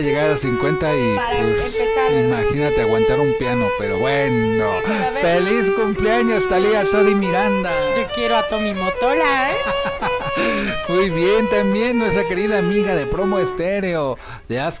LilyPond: \new Staff \with { instrumentName = "violin" } { \time 4/4 \tempo 4 = 141 a'8 gis'8 fis'4 b'4 gis'4 | a'4. gis'8 a'2 | b'4 a'2.~ | a'8 g'4. fis'2 |
g'4 b'4 c''4 d''4 | dis''8 cis''8 b'4 cis''4. b'8 | cis''4 dis''8 cis''8 b'2 | ais'4 gis'2 fis'4 | }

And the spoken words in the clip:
llegar a los 50 y Para pues, empezar, imagínate aguantar un piano, pero bueno. ¡Feliz cumpleaños, Talía Sodi Miranda! Yo quiero a Tommy Motola, ¿eh? Muy bien, también nuestra querida amiga de Promo Estéreo, de Haz